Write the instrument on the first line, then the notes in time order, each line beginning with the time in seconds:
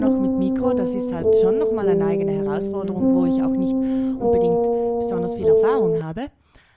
tuba
0.00 C4
0.59 B3
1.22 A3
1.80 G3
2.99 C4
4.20 A#3
5.41 A3